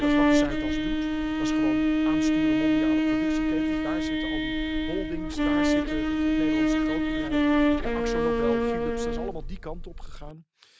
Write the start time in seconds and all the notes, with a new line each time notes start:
0.00 D4
0.49 D#4
5.36 D4
5.87 D#4
7.30 D4
7.84 A#3